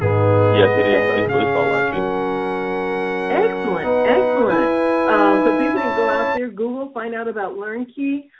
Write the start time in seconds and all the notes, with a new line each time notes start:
0.00 G#2 B3 D#4 G#4
0.62 G#3 G#4 D#5
1.25 C#3 C#4 F5
1.92 F#3 A#4 F#5
3.82 B3 D#4 B4
4.47 E4 G#5
5.10 D#4
5.73 C#4 C#5 A5